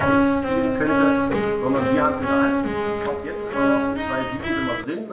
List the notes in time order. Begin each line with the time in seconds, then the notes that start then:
0.00 C#4
0.43 C4
0.87 C#4
1.33 G#3
1.78 C4
2.23 C#4
2.64 G#3
3.53 C#4
3.95 D#4
4.43 E4